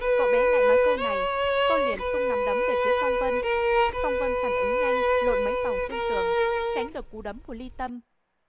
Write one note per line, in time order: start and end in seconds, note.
0.00 0.97 B4
0.97 1.96 C#5
1.99 3.42 B4
3.42 3.91 A#4
3.92 5.89 B4
5.90 6.88 A#4